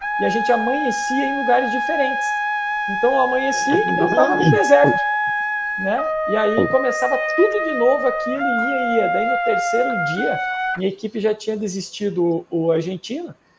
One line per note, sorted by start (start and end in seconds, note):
0.00 5.97 G#5
5.97 8.37 D#5
8.38 10.16 F5
10.16 10.76 F#5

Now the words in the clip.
e a gente amanhecia em lugares diferentes. Então, eu amanheci e eu estava no deserto né? E aí começava tudo de novo aquilo e ia, ia. Daí no terceiro dia, minha equipe já tinha desistido o, o argentino